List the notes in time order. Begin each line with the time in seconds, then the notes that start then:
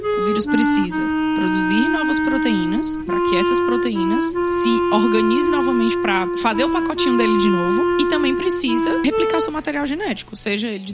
0.00 G#4
0.43 D4
0.88 D#4
3.05 F4
3.91 E4
4.31 F4
6.49 E4
6.94 F4
8.64 E4
9.07 A4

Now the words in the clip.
O vírus precisa produzir novas proteínas, para que essas proteínas se organizem novamente para fazer o pacotinho dele de novo, e também precisa replicar seu material genético, seja ele de